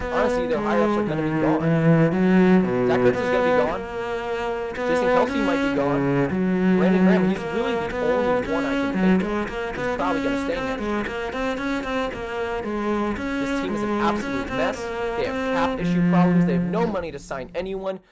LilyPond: \new Staff \with { instrumentName = "cello" } { \time 4/4 \tempo 4 = 114 b4 gis4 dis4 e4 | fis4 b,4 b4 ais4~ | ais4 b4 cis'4 cis4 | fis2 ais4 b4 |
cis'4 fis8 gis8 ais8 b8 cis'4 | c'8 gis8 ais8 c'8 cis'8 c'8 ais4 | gis4 cis'4 gis4 cis'8 c'8 | ais4 c'4 f2 | }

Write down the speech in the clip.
honestly, their higher ups are going to be gone. Zach Ertz is going to be gone. Jason Kelce might be gone. Brandon Graham, he's really the only one I can think of. He's probably going to stay next year. This team is an absolute mess. They have cap issue problems. They have no money to sign anyone.